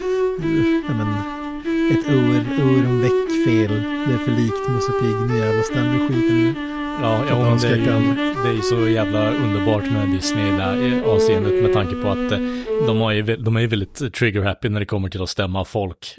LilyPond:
\new Staff \with { instrumentName = "viola" } { \time 4/4 \tempo 4 = 147 fis'4 e'4 d'2 | e'4 d'4 cis'4 fis'4 | e'4 d'2 g'4~ | g'4 a'4 d'4 e'4 |
d'2. cis'4 | d'8 g'8 fis'8 e'8 d'2 | cis'4 d'4 b4 a4 | fis4 b2 a4 | }